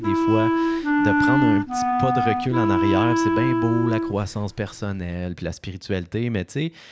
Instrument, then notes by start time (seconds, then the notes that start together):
clarinet
0.00 E4
0.82 D4
1.65 B3
2.50 E4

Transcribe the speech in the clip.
des fois, de prendre un petit pas de recul en arrière. C'est bien beau la croissance personnelle puis la spiritualité, mais tu sais,